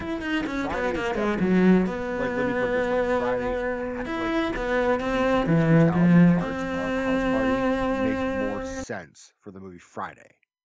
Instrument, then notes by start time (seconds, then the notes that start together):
cello
0.00 E4
0.21 D#4
0.46 C#4
0.73 B3
0.95 A#3
1.14 G#3
1.40 F#3
1.86 B3
4.05 E4
4.56 B3
5.00 C4
5.46 E3
5.94 F3
6.40 C4